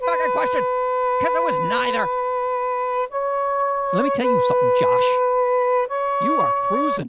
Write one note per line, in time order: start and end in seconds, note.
0.00 3.08 B4
3.09 4.20 C#5
4.20 5.87 B4
5.87 6.99 C#5